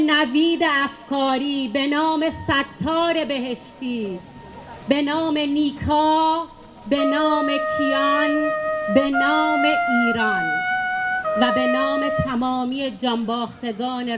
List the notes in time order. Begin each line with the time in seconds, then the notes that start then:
0.00 A#5
6.96 D#5
9.12 F5
10.17 F#5
11.23 D#5